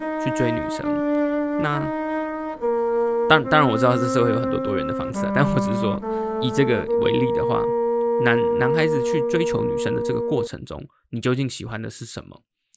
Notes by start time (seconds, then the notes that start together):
0.00 D#4
0.82 D4
1.71 D#4
2.59 A#3
3.42 C4
5.13 G3
6.00 A3
6.85 A#3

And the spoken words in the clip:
去追女生，那当当然我知道这社会有很多多元的方式啊，但我只是说以这个为例的话。男男孩子去追求女生的这个过程中，你究竟喜欢的是什么？